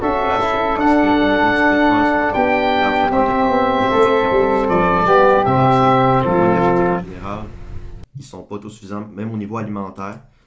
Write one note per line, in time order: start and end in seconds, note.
0.00 0.76 C#4
0.00 0.39 F#4
0.00 2.34 A4
0.00 0.79 E5
0.40 0.79 E4
0.76 2.31 D4
0.76 3.10 D4
0.76 2.33 F#5
2.33 3.10 B3
2.33 3.90 G4
2.33 3.11 G5
3.10 3.48 C4
3.10 5.05 C4
3.10 4.67 E5
3.48 3.87 B3
3.90 4.29 A3
3.90 5.07 A4
4.30 4.68 G3
4.68 5.06 F3
4.68 5.45 D5
5.05 5.45 G3
5.05 5.44 B3
5.05 6.24 G4
5.45 6.24 C3
5.45 7.04 C4
5.45 6.23 E5
6.24 7.02 F3
6.24 7.04 F4
6.24 7.03 A4